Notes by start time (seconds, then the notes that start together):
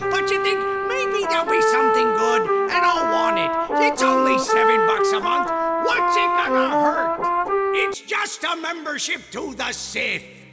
0.00 G4
1.23 E4
1.47 A4
2.46 G4
2.72 F4
2.95 E4
3.71 D4
3.97 C4
4.47 A4
4.96 G4
5.22 F4
5.46 E4
5.96 F4
6.46 C4
6.69 D4
6.94 E4
7.21 F4
7.48 G4